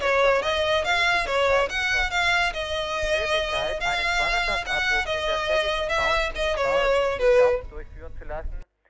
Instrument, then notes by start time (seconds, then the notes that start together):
violin
0.00 C#5
0.42 D#5
0.84 F5
1.26 C#5
1.69 F#5
2.10 F5
2.53 D#5
3.80 F5
4.66 F#5
5.05 D#5
5.88 E5
6.35 D#5
6.56 C#5
7.19 B4